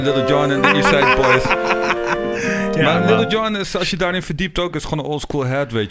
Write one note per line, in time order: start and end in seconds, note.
0.00 0.52 C4
0.00 1.46 G4
0.00 0.48 C5
0.00 0.50 E5
0.50 0.98 G3
0.50 0.99 B4
0.50 0.97 D5
0.97 1.22 C4
0.97 1.95 C5
0.97 1.45 D#5
1.22 1.44 A#3
1.44 1.91 A3
1.44 2.41 F4
1.44 1.92 F5
1.91 2.15 A#3
1.91 2.39 D5
1.98 2.89 A#4
2.16 2.40 G#3
2.41 2.86 G3
2.41 2.89 A#3
2.41 2.89 D#5
2.86 3.33 F3
2.86 3.38 C4
2.86 3.37 A4
2.86 3.37 F5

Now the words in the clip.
Little John en de East Side Boys. Ja, maar man. Little John is, als je daarin verdiept ook, is gewoon een oldschool head, weet je